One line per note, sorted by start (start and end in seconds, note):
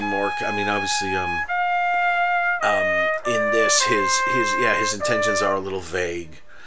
0.00 1.47 G#5
1.48 2.60 F5
2.60 3.18 D#5
3.24 3.79 D5
3.79 4.97 C5
5.00 5.59 D5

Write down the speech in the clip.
mork i mean obviously um um in this his his yeah his intentions are a little vague